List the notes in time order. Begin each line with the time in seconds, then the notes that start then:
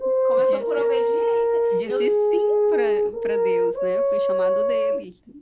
0.00 C5
0.60 A#4
1.85 G#4
3.13 A#4
3.74 C#5